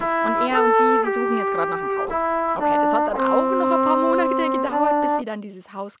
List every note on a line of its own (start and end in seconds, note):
0.00 0.51 E4
0.53 1.04 A4
1.04 2.08 G4
2.10 2.59 E4
2.59 3.11 D4
3.16 4.70 C4
4.70 5.22 D4